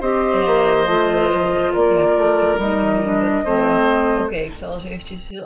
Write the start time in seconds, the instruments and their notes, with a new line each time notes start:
0.00 bassoon C4, clarinet G4, oboe C5, flute D#5
0.46 bassoon A#3
0.86 bassoon A3, clarinet F4
1.33 bassoon F3
1.72 bassoon A#3, oboe A#4, flute D5
2.17 bassoon A3
2.57 bassoon G3, clarinet D#4, flute D#5
3.02 clarinet D4
3.44 bassoon A3, clarinet C4, oboe C5